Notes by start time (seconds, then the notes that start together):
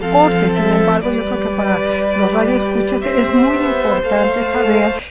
0.00 F3 C4 A4 F5
0.54 E5
1.00 G3 G4 B4 D5
3.00 C4 C5 E5
3.52 B3
4.03 A3 A4 F5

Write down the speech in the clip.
Corte. Sin embargo, yo creo que para los radioescuchas es muy importante saber